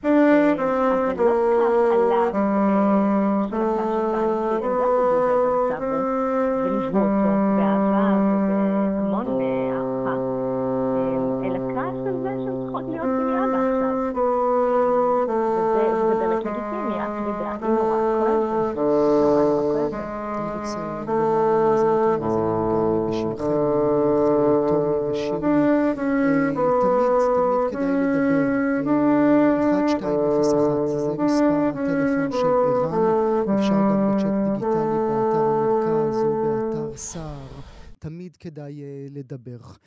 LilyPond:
\new Staff \with { instrumentName = "bassoon" } { \time 4/4 \tempo 4 = 52 d'8 c'8 ais4 g4 a4 | b4 c'4 g2 | c2.~ c16 c'8.~ | c'16 b4 a4 gis4 a8.~ |
a16 d4 gis4 a4 a,8.~ | a,16 d4.~ d16 d'8 cis'8 b4 | cis'4 d'4 d4 d'8 cis'8 | b8 a8 g4 a2 | }